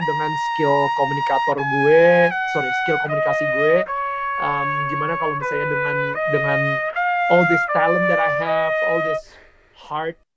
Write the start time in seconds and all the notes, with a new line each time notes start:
0.00 A#5
1.57 G#5
2.31 F#5
3.08 D#5
3.87 C#5
5.41 B4
6.14 D#5
6.94 F5
7.68 D5
8.45 D#5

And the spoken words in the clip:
dengan skill komunikator gue, sorry skill komunikasi gue, um, gimana kalau misalnya dengan dengan all this talent that I have, all this heart,